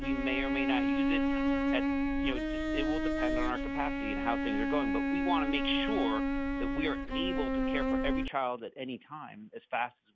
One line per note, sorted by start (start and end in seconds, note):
0.00 2.35 C#4
2.35 3.52 D#4
3.53 7.06 C#4
7.09 8.26 C4